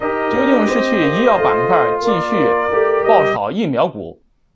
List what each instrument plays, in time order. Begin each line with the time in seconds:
0.00 tuba D#4, trombone G4, horn A#4, trumpet D#5
0.33 tuba D4
0.66 tuba C4, horn C5
1.01 tuba A#3
1.35 tuba A3, trombone F4
2.00 tuba A#3, horn A#4
2.06 trumpet D5
2.71 tuba A3, trombone G4
3.03 tuba G3, trumpet D#5